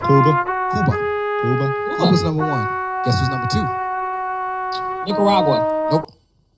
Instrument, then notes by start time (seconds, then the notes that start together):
trombone
0.01 F4
0.46 F#4
0.91 G#4
2.39 F#4
5.09 D#4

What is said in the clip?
Cuba, Cuba. Cuba. Cuba's number one. Guess who's number two? Nicaragua, Nope.